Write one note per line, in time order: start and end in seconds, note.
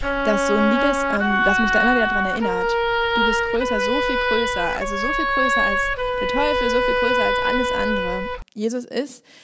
0.02 1.18 C#4
1.18 2.38 F#4
2.40 3.59 A#4
3.59 4.79 B4
4.79 5.97 C#5
5.97 8.37 B4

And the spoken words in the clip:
das so ein Lied ist, ähm, das mich da immer wieder daran erinnert du bist größer, so viel größer, also so viel größer als der Teufel, so viel größer als alles andere. Jesus ist